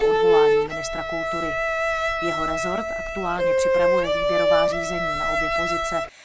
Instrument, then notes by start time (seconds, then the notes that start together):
violin
0.00 A4
0.70 E5
3.38 C5
4.04 D5
4.72 E5